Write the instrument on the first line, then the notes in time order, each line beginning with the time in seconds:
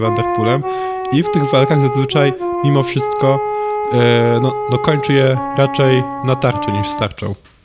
saxophone
0.01 F4
0.59 F#4
1.21 G#4
2.08 F#4
2.36 F4
2.94 G#4
5.28 C#4
6.47 D4